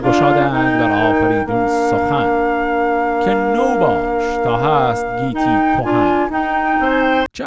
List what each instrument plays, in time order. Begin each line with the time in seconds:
0.00 bassoon D4, clarinet F4, oboe A#4, flute F5
0.51 bassoon D#4, clarinet D#4, flute G5
0.98 bassoon D#3
1.44 bassoon A#3, clarinet D4, flute F5
5.32 clarinet D#4, bassoon D#4, flute G5
5.81 bassoon D4, clarinet F4, flute G#5
6.29 bassoon D#4, clarinet D#4, flute G5
6.79 bassoon C4, oboe C5
6.89 flute G#5
7.01 flute G5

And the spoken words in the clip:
گشادند بر آفریدون سخن که نو باش تا هست گیتی کهن. چه